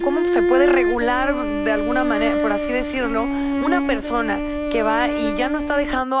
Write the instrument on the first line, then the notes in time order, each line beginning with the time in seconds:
viola
0.00 F4
0.99 D4
3.01 C#4
4.02 D4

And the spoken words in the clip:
¿cómo se puede regular de alguna manera, por así decirlo, una persona que va y ya no está dejando